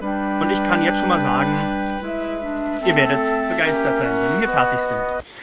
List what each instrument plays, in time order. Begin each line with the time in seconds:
0.00 bassoon G3, clarinet D4, oboe B4, flute G5
2.00 bassoon G#3, clarinet E4, flute E5
2.41 clarinet D4
2.80 bassoon A3, clarinet C4, oboe A4
3.59 bassoon A#3, clarinet C#4, oboe G4
4.03 oboe F#4
4.43 clarinet B3, bassoon B3, flute D#5